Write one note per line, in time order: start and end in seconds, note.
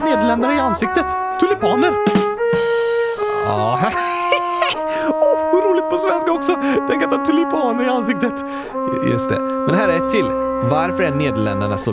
0.00 0.38 D#4
0.41 0.80 E4
0.81 1.60 F#4
1.60 2.37 G#4
2.37 3.16 A#4
3.17 3.56 G#4
3.56 3.92 F#4
3.92 4.71 F4
4.74 6.31 D#4
6.31 8.68 C#4
8.71 11.85 C4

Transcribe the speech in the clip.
nederländare i ansiktet? Tulipaner. Ja. på svenska också! Tänk att ha tulipaner i ansiktet. Just det. Men här är ett till. Varför är Nederländerna så